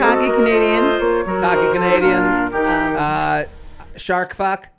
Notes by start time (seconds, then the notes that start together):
0.00 C4 F#4 A4 D#5
0.24 A#3 A#4
0.49 A3 F4 C5
0.99 A#3 C#5
1.25 F#3 F#4 A#4
1.51 D#3 C5
1.75 F3 F4 A4
1.89 D#4
2.00 A#2 D4 F4 A#4
2.51 D#3 D#4 G4